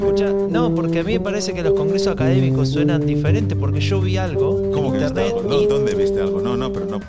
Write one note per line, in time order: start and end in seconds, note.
0.00 0.50 G3
0.50 1.04 E3
1.11 1.62 F#3
1.62 2.16 G3
2.18 2.71 C3
2.71 3.24 D3
3.24 4.32 G2
4.33 4.86 G3
4.86 5.14 C4
5.15 5.42 A#3
5.43 5.93 G#3
5.93 7.01 G3